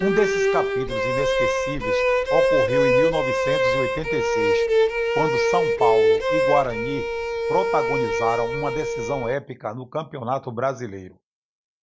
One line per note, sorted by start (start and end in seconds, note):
0.00 0.87 G4
0.88 1.77 C5
1.80 2.24 B4
2.25 2.67 C5
2.67 3.11 B4
3.11 4.00 C5
4.03 4.68 A#4
4.68 4.88 A4
4.88 5.77 A#4
5.78 6.20 A4
6.20 6.64 C5
6.69 9.34 A#4